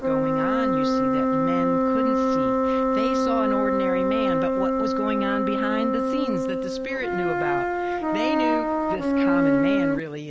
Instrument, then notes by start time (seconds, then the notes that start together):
bassoon
0.00 C4
7.00 F4
8.00 D#4
8.98 C#4